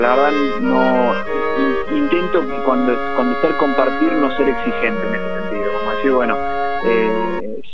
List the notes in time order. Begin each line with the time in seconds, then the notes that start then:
0.00 G#3 G#4 C5 D#5
0.61 G3 A#4
0.93 C5
1.25 D#3 G#4 C#5
1.53 G4
1.85 G#3 G#4 C5
2.47 C#3 C#5 F5
3.70 C#4
4.04 C4
4.34 A#3 A#4
4.63 G#3
4.93 F#3 D#5
5.53 G#3 G#4 C5
6.17 C#3 C#5 F5
6.79 F#3 F#4 A#5
7.11 F4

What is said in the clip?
la verdad no in- intento que cuando cuando está el compartir no ser exigente en ese sentido, como decir bueno eh,